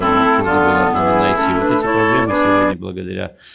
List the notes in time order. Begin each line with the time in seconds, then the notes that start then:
0.00 A3 C4 E4 A4
0.44 D3 B3 F4
0.93 E3 E4 G#4
1.36 A3 C#4 A4
1.59 D4 B4
1.81 E4 A4 C#5
2.26 B3 D4 G#4 D5